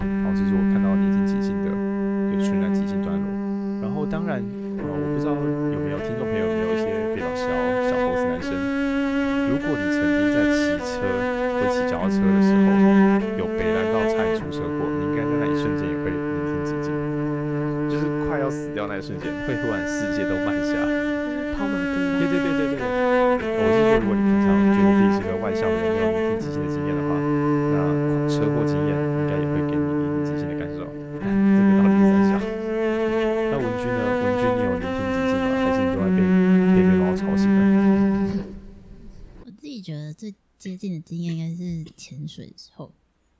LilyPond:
\new Staff \with { instrumentName = "cello" } { \time 4/4 \tempo 4 = 50 g1 | d4 a4 b4 cis'4 | d'4 b4 g4 a4 | d1 |
d'2 cis'4 b8 a8 | g4 a4 d2~ | d2 g4 a4 | b4 c'4 fis4 g4 | }